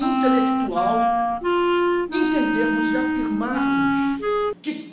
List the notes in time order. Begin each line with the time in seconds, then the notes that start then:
0.00 C4
0.72 A#3
1.41 F4
2.08 D#4
3.50 C#4
4.19 G#4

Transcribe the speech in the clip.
intelectual entendermos e afirmarmos que